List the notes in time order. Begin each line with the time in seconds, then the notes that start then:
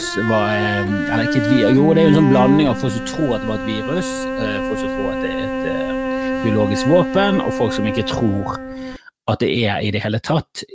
0.00 F4
0.87 D4
1.76 G3
2.69 C4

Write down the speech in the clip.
Var, eller ikke et virus, jo det er jo en sånn blanding av folk som tror at det var et virus, folk som tror at det er et biologisk våpen, og folk som ikke tror at det er i det hele tatt.